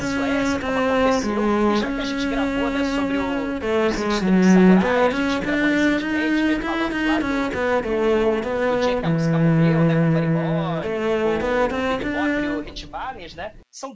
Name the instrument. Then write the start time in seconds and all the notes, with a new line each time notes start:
cello
0.00 C#4
0.61 C4
1.22 G#3
1.82 C#4
3.61 A3
3.96 G#3
4.21 F#3
4.81 B3
5.11 C#4
5.44 D4
6.00 D#4
6.61 E4
6.91 D#4
7.21 C#4
7.54 B3
7.83 A3
8.43 B3
9.02 E3
10.82 A3
11.40 B3
11.70 C4
12.02 D4